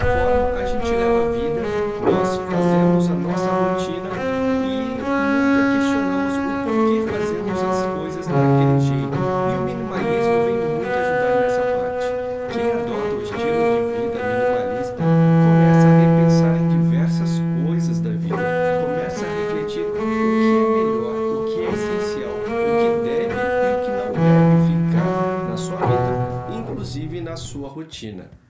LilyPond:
\new Staff \with { instrumentName = "double bass" } { \time 4/4 \tempo 4 = 72 b4 ais4 gis8 fis8 f4 | fis4 c'4 cis'2 | a8 gis8 fis4 cis4 fis4 | ais4 b2 ais8 gis8 |
ais4 b4 e2~ | e2 b4 gis4 | a2 gis4 ais4 | b4 e4 fis4 b,4 | }